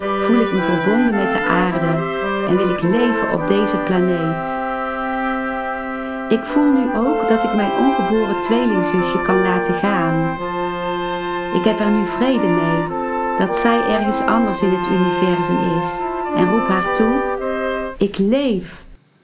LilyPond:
<<
  \new Staff \with { instrumentName = "flute" } { \time 4/4 \tempo 4 = 107 d''4 g''4 f''4 e''4 | d''4 c''4 d''4 e''4~ | e''1 | f''16 g''16 f''4 g''4 a''4.~ |
a''8 g''2 a''4.~ | a''2 ais''4 a''4 | g''2 a''2~ | a''2 g''4 dis''4 | }
  \new Staff \with { instrumentName = "oboe" } { \time 4/4 b'2 a'4 g'8 c''8~ | c''8 b'8 a'4 g'2~ | g'1~ | g'8 c''2. d''8~ |
d''4. c''2~ c''8~ | c''2 d''4 a'4 | d''4 c''2.~ | c''4 d''2 c''4 | }
  \new Staff \with { instrumentName = "clarinet" } { \time 4/4 g'4 e'8 d'8 c'8 d'8 e'16 f'16 g'8~ | g'8 f'8 e'4 d'4 c'4~ | c'2.~ c'8 d'8~ | d'8 a'4 g'4 f'4.~ |
f'4. e'4 f'4.~ | f'1~ | f'4 e'4 f'2~ | f'2 g'2 | }
  \new Staff \with { instrumentName = "bassoon" } { \time 4/4 g4 e4 a8 b8 c'4 | g4 a4 b4 c'4~ | c'2.~ c'8 b8~ | b8 a4 e'4 f'8 e'8 d'8 |
c'8 ais4 c'4 f4.~ | f4 f'8 e'8 d'4 c'4 | ais4 c'4 f2 | f'8 e'8 d'8 c'8 b4 c'4 | }
>>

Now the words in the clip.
voel ik me verbonden met de aarde en wil ik leven op deze planeet. Ik voel nu ook dat ik mijn ongeboren tweelingzusje kan laten gaan. Ik heb er nu vrede mee dat zij ergens anders in het universum is en roep haar toe: Ik leef,